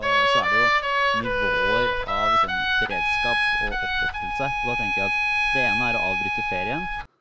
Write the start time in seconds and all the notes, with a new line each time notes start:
0.02 C#5
0.42 D5
0.82 C#5
1.23 B4
2.07 E5
2.47 F#5
2.89 G#5
3.71 F#5
4.13 G#5